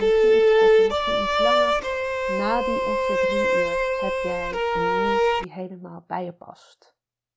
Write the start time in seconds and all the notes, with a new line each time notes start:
0.00 A4
0.90 D5
1.82 C5
4.52 A#4